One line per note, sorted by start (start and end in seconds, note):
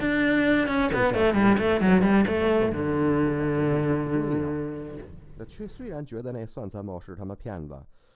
0.00 0.67 D4
0.67 0.90 C#4
0.93 1.14 B3
1.14 1.34 A3
1.34 1.56 G3
1.58 1.80 A3
1.80 2.02 F#3
2.02 2.24 G3
2.27 2.72 A3
2.72 4.97 D3